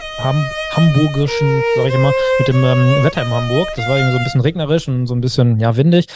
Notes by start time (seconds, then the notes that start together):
0.00 D#5
1.26 A#4
1.88 C5
2.51 C#5
3.14 D#5
3.77 F5